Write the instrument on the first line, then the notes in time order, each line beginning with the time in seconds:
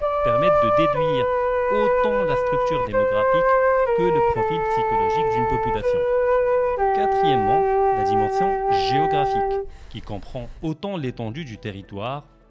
flute
0.00 D5
0.94 B4
2.92 C5
3.86 A#4
4.35 A4
5.82 B4
6.77 G4